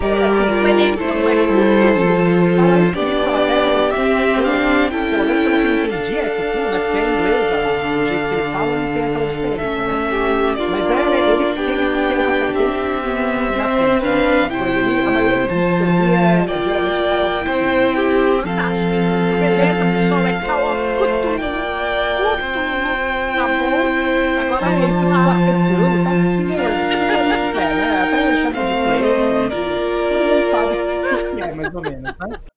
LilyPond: <<
  \new Staff \with { instrumentName = "violin" } { \time 4/4 \tempo 4 = 61 d''4 c''2 d''4 | e''8 f''8 g''4 f''2~ | f''4.~ f''16 e''4 d''4 g''16~ | g''8. e''4. f''8 g''4 a''16~ |
a''8. g''2 f''4~ f''16~ | f''4.~ f''16 g''2~ g''16~ | g''4 a''2 f''4 | g''4 f''8 dis''8 d''2 | }
  \new Staff \with { instrumentName = "violin" } { \time 4/4 ais'4 a'2 g'4~ | g'4 a'2.~ | a'2~ a'16 g'8 f'4 g'16~ | g'4.~ g'16 c''8 b'8 c''4~ c''16~ |
c''8. d''4 c''8 g'8 a'4~ a'16~ | a'8. c''4 d''4 c''4~ c''16~ | c''2. ais'4~ | ais'4 c''4 ais'2 | }
  \new Staff \with { instrumentName = "viola" } { \time 4/4 g'8 f'8 e'4 f'4 d'4 | c'8 d'8 e'4 d'2~ | d'4.~ d'16 cis'4 d'4~ d'16~ | d'4~ d'16 b8 c'8 d'8 e'4 f'16~ |
f'4.~ f'16 e'4 c'4~ c'16~ | c'8. f'2. e'16~ | e'4 f'2. | dis'4 c'4 f'2 | }
  \new Staff \with { instrumentName = "cello" } { \time 4/4 g4 a8 g8 f4 b4 | c'4 cis'4 d'4.~ d'16 d16~ | d4.~ d16 a4 ais4 b16~ | b8. c'2 c4 f16~ |
f8. ais4 c'4 f4~ f16~ | f8. a4 ais4 c'4~ c'16~ | c'4 f2 d'4 | dis'4 a4 ais2 | }
>>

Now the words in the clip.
É, assim. Clayton é Cthulhu. Tá lá escrito até. Eu, pelo menos pelo que eu entendi, é Cthulhu, né? Porque é em inglês a, o jeito que eles falam e tem aquela diferença, né? Mas tá. é, ele tem esse T na frente, tem esse assim na frente, né? Fica uma coisa. E a maioria dos vídeos que eu vi é geralmente é Call of Cthulhu, né? Fantástico, então. Então, beleza, Mas... pessoal, é Call of Cthulhu, Cthulhu, tá bom? Agora é, vamos lá. Cthulhu, tá, ninguém sabe o que é, né? Até chamam de Clayton, de. Todo mundo sabe o que é, mais ou menos, né?